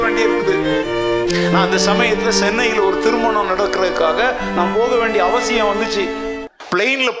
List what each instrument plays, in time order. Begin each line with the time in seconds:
0.00 cello A#3, viola D4, violin F4 A#4
0.42 cello D#3, viola D#4, violin G4
0.61 violin A4 C5
0.82 cello A#2, viola F4, violin A#4 D5
1.28 cello F3, violin A4 C5
1.51 viola E4
1.68 cello F#3, viola D4, violin D5
2.11 cello G3, violin A#4
2.32 violin G4
2.53 cello D4, violin F#4 A4
3.51 cello B3, violin D5
4.35 cello G3, violin B4 E5
4.77 cello A3, viola C#4, violin A4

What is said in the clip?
வேண்டியிருக்குது. நான் அந்த சமயத்தில் சென்னையில் ஒரு திருமணம் நடக்கிறதுக்காக நான் போக வேண்டிய அவசியம் வந்துச்சு. பிளெயினில்